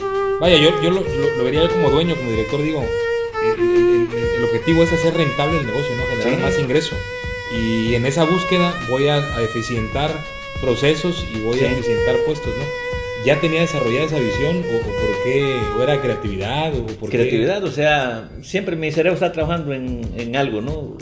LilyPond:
\new Staff \with { instrumentName = "viola" } { \time 4/4 \tempo 4 = 117 g'4 gis'4 ais'4 a'4 | c''4. ais'4 a'8 f'4 | ais'4 b'4 cis''4 b'4~ | b'8 ais'8 b'2. |
cis''4 dis''2 cis''4~ | cis''2~ cis''8 b'8 ais'4 | b'2 cis''4. b'8~ | b'8 ais'8 b'4 gis'2 | }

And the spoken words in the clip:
Vaya, yo, yo lo, vería como dueño, como director, digo, el, objetivo es hacer rentable el negocio, ¿no? Generar más ingreso. Y en esa búsqueda voy a, eficientar procesos y voy a eficientar puestos, ¿no? ¿Ya tenía desarrollada esa visión o, por qué? ¿O era creatividad? O por creatividad, o sea, siempre mi cerebro está trabajando en, en algo, ¿no?